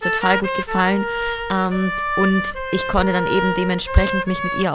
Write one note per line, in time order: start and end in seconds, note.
0.01 0.21 A4
0.21 0.42 A#4
0.43 0.64 C5
0.67 0.83 A4
0.83 1.68 A#4
1.71 2.54 D5
2.54 2.96 C5
2.96 3.81 A#4
3.85 4.26 C5
4.26 4.65 C#5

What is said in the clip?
total gut gefallen ähm, und ich konnte dann eben dementsprechend mich mit ihr